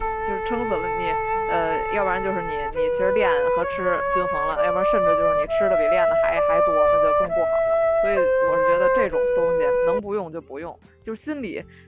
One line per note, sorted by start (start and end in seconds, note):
0.00 2.72 A4
2.74 3.62 B4
3.62 4.53 C#5
4.55 5.45 D5
5.47 6.36 E5
6.36 7.26 D5
7.28 8.15 E5
8.15 9.06 C5
9.11 9.99 B4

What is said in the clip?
就是撑死了你，呃，要不然就是你你其实练和吃均衡了，要不然甚至就是你吃的比练的还还多，那就更不好了。所以我是觉得这种东西能不用就不用，就是心理